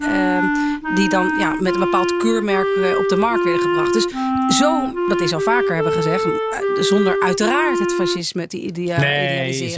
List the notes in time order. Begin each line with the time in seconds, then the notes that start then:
0.00 D4
0.81 D#4
1.63 F4
2.47 G4
3.29 F4
4.11 C4
4.92 F4
5.34 G4
5.75 A4
6.58 G4
7.39 F4